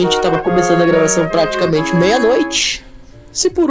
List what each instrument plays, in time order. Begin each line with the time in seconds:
0.00 bassoon D#3, clarinet F#4, oboe A#4, flute F#5
0.24 oboe C5
0.42 bassoon F3, clarinet G#4, oboe C#5, flute F5
0.86 bassoon F#3, clarinet A#4, flute D#5
1.29 bassoon G#3, clarinet G#4, oboe C5
1.49 clarinet F#4
1.72 bassoon C#3, clarinet E4, oboe G#4, flute C#5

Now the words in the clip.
gente tava começando a gravação praticamente meia-noite. Se por